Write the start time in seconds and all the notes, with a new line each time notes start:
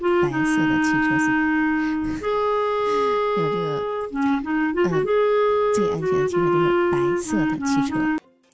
0.00 F4
0.30 D#4
2.20 G#4
4.10 C#4
4.42 D#4
4.73 F4
4.89 F#4
5.04 G#4
5.98 F#4
6.30 F4
7.24 D#4
7.57 C#4
7.88 D#4